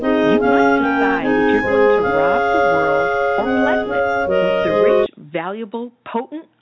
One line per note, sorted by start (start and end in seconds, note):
0.00 0.42 C4
0.00 0.40 D#4
0.00 0.83 G#4
0.00 0.40 D#5
0.40 1.21 C#4
0.40 0.82 C#4
0.40 0.80 F5
0.81 1.21 A#3
0.81 1.22 A#4
0.81 1.21 G5
1.21 1.62 C4
1.21 1.62 D#4
1.21 1.60 G#4
1.21 2.02 G#5
1.60 2.04 G#3
1.60 4.27 G#4
1.60 2.01 C5
2.02 3.44 C#4
2.02 3.44 C#5
2.02 3.43 F5
3.43 3.84 C4
3.43 3.87 D#5
3.43 3.84 F#5
3.86 4.26 C#4
3.86 4.67 C#5
3.86 4.28 F5
4.26 4.66 F#3
4.26 4.67 A#4
4.26 5.06 D#5
4.67 5.06 G#3
4.67 4.86 G#4
4.67 5.06 C5
4.86 5.06 F#4